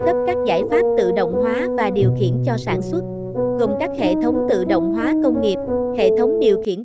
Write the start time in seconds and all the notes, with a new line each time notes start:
0.00 B3
0.69 A#3
1.32 B3
2.00 B2
2.69 F#3
3.34 B3
3.65 C#4
4.00 D#4
4.32 B3
4.66 E4
4.99 D#4
5.33 C#4
5.67 B3
5.98 A3